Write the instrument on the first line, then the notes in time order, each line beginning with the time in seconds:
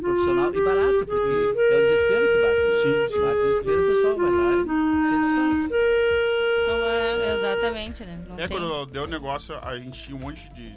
clarinet
0.00 F4
0.52 G4
1.07 G#4
1.54 A#4
3.09 G#4
3.63 G4
4.15 F4
4.65 D#4
5.69 A#4